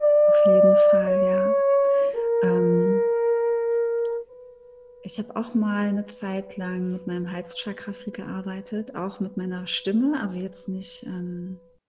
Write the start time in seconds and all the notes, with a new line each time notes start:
0.00 D5
1.04 C#5
2.13 A#4
4.27 B4